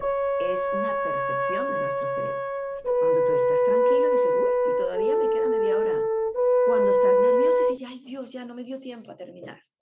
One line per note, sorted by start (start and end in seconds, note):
0.00 2.82 C#5
2.84 4.93 B4
4.93 6.34 A4
6.34 7.76 B4